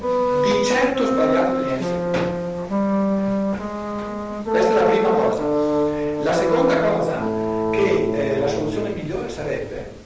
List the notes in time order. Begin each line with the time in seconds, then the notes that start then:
0.00 B3
0.93 C4
1.79 F3
2.69 G3
3.57 G#3
4.44 A3
5.37 D3
6.30 E3
7.16 A2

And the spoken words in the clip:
di certo sbagliato tenerseli. Questa è la prima cosa. La seconda cosa, che eh, la soluzione migliore sarebbe